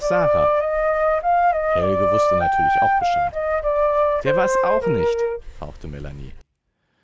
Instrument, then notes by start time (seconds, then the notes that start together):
flute
0.00 D5
0.60 D#5
1.22 F5
1.52 D#5
1.81 D5
2.40 G5
3.00 F5
3.32 D#5
3.62 D5
4.24 C5
4.81 A#4